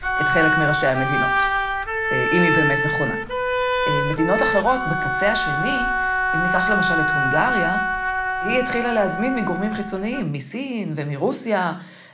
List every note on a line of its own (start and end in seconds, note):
0.02 0.93 F#4
0.93 1.86 G4
1.86 3.25 A4
3.29 4.16 B4
4.16 4.63 A4
4.64 10.22 F#4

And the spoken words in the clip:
את חלק מראשי המדינות, אה, אם היא באמת נכונה. אה, מדינות אחרות, בקצה השני, אם ניקח למשל את הונגריה, היא התחילה להזמין מגורמים חיצוניים, מסין ומרוסיה,